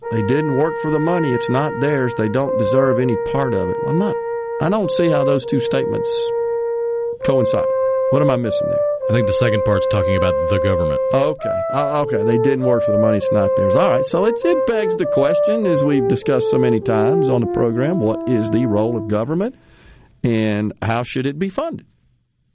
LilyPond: \new Staff \with { instrumentName = "horn" } { \time 4/4 \tempo 4 = 100 ais'1 | c''4 ais'2. | c''4 ais'2. | c''2 d''4 c''4~ |
c''2. e''4 | a'4 d''4 c''4. ais'8 | c''8 a'8 d''4 c''8 g'8 a'4 | g'4 f'8 e'2~ e'8 | }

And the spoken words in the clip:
They didn't work for the money. It's not theirs. They don't deserve any part of it. Well, I'm not. I don't see how those two statements coincide. What am I missing there? I think the second part's talking about the government. Okay. Uh, okay. They didn't work for the money. It's not theirs. All right. So it's, it begs the question, as we've discussed so many times on the program, what is the role of government and how should it be funded?